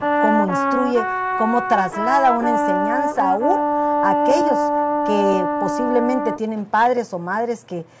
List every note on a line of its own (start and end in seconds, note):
0.00 0.48 D4
0.48 0.94 C#4
0.94 1.91 F#4
1.92 2.40 E4
2.42 3.15 D4
3.16 3.39 C#4
3.39 6.39 D4